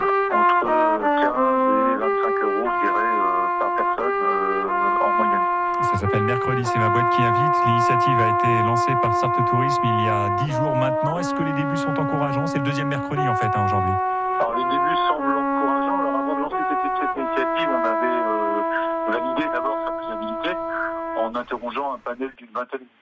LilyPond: \new Staff \with { instrumentName = "trombone" } { \time 4/4 \tempo 4 = 90 g'8 f'8 dis'8 d'8 c'4 g'4 | f'2 g'4 f'4~ | f'4 g'4 f'2~ | f'2.~ f'8. dis'16~ |
dis'8. cis'2. fis'16~ | fis'4.~ fis'16 f'4 cis'4~ cis'16~ | cis'8. fis'4 e'2~ e'16~ | e'1 | }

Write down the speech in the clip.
entre 15 et 25 euros, je dirais, euh, par personne euh, en moyenne. Ça s'appelle Mercredi, c'est ma boîte qui invite. L'initiative a été lancée par Sartre Tourisme il y a 10 jours maintenant. Est-ce que les débuts sont encourageants? C'est le deuxième mercredi en fait hein, aujourd'hui. Alors les débuts semblent encourageants. Alors avant de lancer cette, initiative, on avait euh, validé d'abord sa faisabilité en interrogeant un panel d'une vingtaine